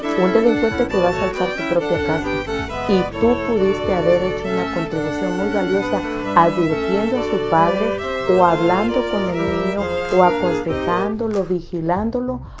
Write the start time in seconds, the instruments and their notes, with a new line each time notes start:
0.00 bassoon D4, clarinet E4, violin A4 E5
0.22 bassoon C#4
0.43 bassoon D4, clarinet D4, violin F#5
0.68 bassoon C#4, clarinet E4
0.88 bassoon B3, clarinet F#4, violin D5 A5
1.10 bassoon A3, violin C#5
1.32 bassoon B3, violin D5 G5
1.54 bassoon C#4, clarinet E4, violin E5
1.77 bassoon D4, clarinet D4, violin A4 F#5
2.02 bassoon C#4
2.22 bassoon B3, violin G4 G5
2.44 bassoon A3, clarinet C#4, violin A4 F#5
2.67 bassoon G#3, clarinet B3, violin B4 E5
2.88 violin D5
3.11 bassoon A3, clarinet E4, violin A4 C#5
3.55 bassoon D3, clarinet F#4, violin D5
4.43 bassoon A3, clarinet C#4, violin E5
4.89 clarinet D4, bassoon D4, violin F#5
5.34 bassoon C#4
5.79 bassoon B3, violin B4
6.02 bassoon A3
6.23 bassoon G3, violin E5
6.67 bassoon A3, clarinet C#4, violin A4
7.13 bassoon D3, clarinet F#4, violin D5
7.55 bassoon G3, clarinet G4, violin B4
7.98 bassoon C4, violin C5 E5
8.25 bassoon A#3
8.46 bassoon A3, clarinet F4, violin F5
8.88 bassoon A#3, violin A#4 D5
9.12 bassoon G#3
9.33 bassoon G3, clarinet G4, violin E5
9.77 bassoon F3, clarinet G#4, violin C5 F5
10.22 bassoon A#3, clarinet D4, violin A#4
10.43 violin G#4
10.66 bassoon C4, clarinet D#4, violin G4 D#5
10.87 bassoon A#3, clarinet G4